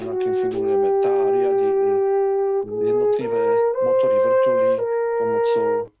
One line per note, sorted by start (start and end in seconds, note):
0.00 0.53 F#4
0.53 2.67 G4
2.67 3.20 G#4
3.20 3.74 A#4
3.74 4.78 C5
4.78 5.85 A#4